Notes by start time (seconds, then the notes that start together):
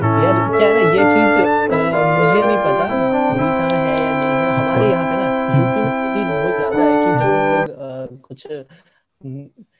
0.00 A2 C#4 E4 A4
0.47 A3 A4 E5
0.95 D4 F5
1.44 A5
1.68 C4 E4 E5
1.91 A#3 F4 D5 F5
2.16 A3
2.40 A#3 G5
2.64 G3
2.88 C4 E4 C5
3.11 D4
3.37 E4
6.25 C#4 A4
6.70 D4 F#5
7.19 G3 B4 G5